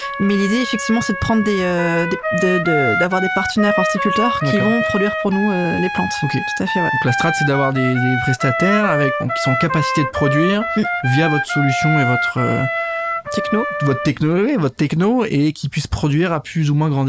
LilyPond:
\new Staff \with { instrumentName = "trumpet" } { \time 4/4 \tempo 4 = 136 cis''1 | b'4 dis''4 f''4 fis''4 | dis''4 cis''4 dis''2 | gis''2. a''4 |
g''4 fis''8 e''8 fis''4 e''4 | d''4 e''4 c''4 d''4 | e''8 f''8 g''4 f''2 | e''2 d''2 | }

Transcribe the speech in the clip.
Mais l'idée effectivement c'est de prendre des, euh, des- de- de- d'avoir des partenaires horticulteurs qui vont produire pour nous euh, les plantes. Ok. tout à fait ouais. Donc la strat, c'est d'avoir des, des prestataires avec qui sont en capacité de produire via votre solution et votre euh, techno votre techno, oui, votre techno, et qui puissent produire à plus ou moins grande